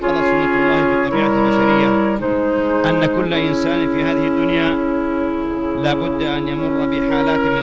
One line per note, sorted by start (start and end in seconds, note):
0.00 1.10 C#4
0.00 1.08 F4
0.00 1.10 G#4
0.00 2.18 C#5
1.08 2.21 G3
1.08 2.17 E4
1.08 2.19 A#4
2.17 3.27 G#3
2.17 3.27 D#4
2.17 7.08 G#4
2.17 3.29 C5
3.27 5.45 C#4
3.27 7.61 E4
3.27 7.61 C#5
5.49 6.55 C#3
6.55 7.61 C#4
7.08 7.61 A#4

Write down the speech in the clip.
قضت سنة الله في الطبيعة البشرية أن كل إنسان في هذه الدنيا لا بد أن يمر بحالات من